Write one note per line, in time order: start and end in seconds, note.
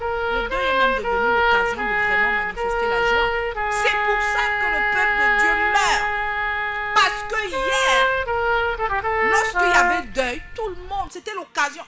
0.00 0.49 A#4
0.49 1.00 C5
1.03 1.76 A#4
1.76 2.53 G#4
2.56 3.55 A#4
3.55 7.49 G#4
7.51 8.26 C5
8.26 8.77 A#4
8.78 8.89 A4
8.89 9.01 G4
9.02 9.53 A4
9.53 10.04 F4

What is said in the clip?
le deuil est même devenu l'occasion de vraiment manifester la joie. C'est pour ça que le peuple de Dieu meurt. Parce que hier, lorsqu'il y avait deuil, tout le monde, c'était l'occasion.